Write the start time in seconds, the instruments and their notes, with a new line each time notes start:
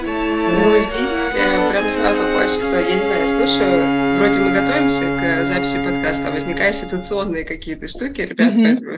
0.00 cello A3, viola E4, violin C#5 A5
0.88 cello A#3, viola F#4, violin F#5
1.10 viola E4
1.31 cello B3, viola D4, violin B4
1.56 violin A4
1.73 cello C4, viola D#4, violin G#4 G#5
1.96 violin F#5
2.07 violin G#5
2.15 violin F#5
2.58 viola C#4, cello C#4, violin F5
3.45 cello C#3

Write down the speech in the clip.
Вот. Ну, здесь э, прям сразу хочется, я не знаю, слушаю Вроде мы готовимся к записи подкаста, а возникают ситуационные какие-то штуки. Ребят, mm-hmm.